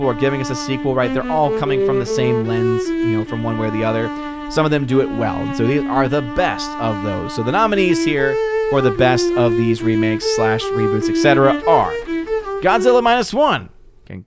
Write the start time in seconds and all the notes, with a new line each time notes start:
0.00 D4
0.99 C4
1.21 B3
1.44 A3
1.63 G3
2.06 A3
2.44 F#4
2.85 E4
3.26 D4
4.88 C#4
6.10 D4
7.75 E4
8.17 A4
8.76 G4
8.95 F4
9.80 E4
10.21 A4
10.60 G4
11.00 E4
11.41 D4
11.62 A4
11.85 A#4
12.06 E4
12.26 A4
12.44 G4
12.66 F#4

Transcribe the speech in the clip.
or giving us a sequel, right? They're all coming from the same lens, you know, from one way or the other. Some of them do it well. And so these are the best of those. So the nominees here for the best of these remakes slash reboots, etc., are Godzilla Minus One. Again,